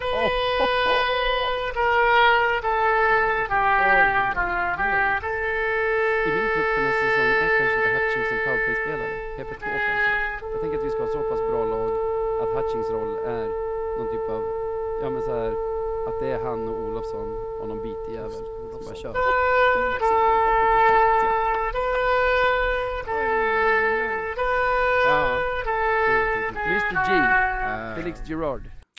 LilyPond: \new Staff \with { instrumentName = "oboe" } { \time 4/4 \tempo 4 = 69 b'2 ais'4 a'4 | g'4 f'8 g'8 a'2~ | a'2. gis'4 | a'1~ |
a'1~ | a'2 b'4 a'4~ | a'4 b'4. a'4. | b'4. a'4 gis'8 fis'4 | }